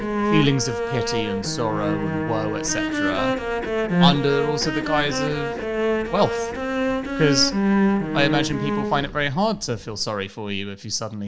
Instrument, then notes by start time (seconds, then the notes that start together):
cello
0.00 G#3
0.46 A#3
1.45 D#3
2.67 D#4
2.92 D4
3.15 C4
3.37 A#3
3.65 A3
3.89 F3
4.12 A#3
4.64 D#4
4.84 D4
5.10 C4
5.31 A#3
5.61 A3
6.05 A#3
6.55 C4
7.05 C#4
7.52 G3
8.00 D#3
8.51 G#3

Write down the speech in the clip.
feelings of pity and sorrow and woe, etc., under also the guise of wealth. Because I imagine people find it very hard to feel sorry for you if you suddenly